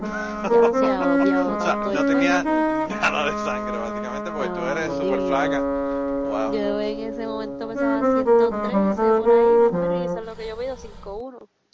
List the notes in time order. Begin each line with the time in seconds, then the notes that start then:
0.00 G#3
0.48 A#3
0.72 C4
0.98 C#4
1.46 G#3
1.92 C#4
2.44 D#4
2.89 G#3
4.85 C#3
7.73 C#4
8.00 C4
8.24 A#3
8.50 G#3
8.71 G3
8.96 A3
9.24 A#3
9.71 F3